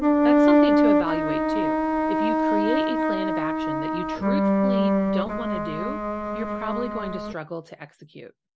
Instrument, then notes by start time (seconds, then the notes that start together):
bassoon
0.00 D4
1.04 D#4
4.20 G3
5.27 G#3